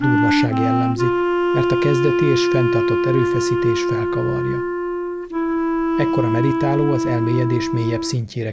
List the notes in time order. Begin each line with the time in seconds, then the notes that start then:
0.00 D4
0.48 C4
0.96 F4
5.29 E4